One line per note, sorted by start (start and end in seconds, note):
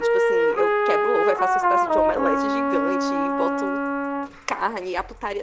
0.00 0.54 A#4
0.56 1.36 G#4
1.38 1.62 F#4
1.62 1.88 F4
1.88 2.15 D#4
2.16 4.30 C#4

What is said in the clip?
tipo assim, eu quebro o ovo, aí faço uma espécie de omelete gigante e boto carne, a putaria,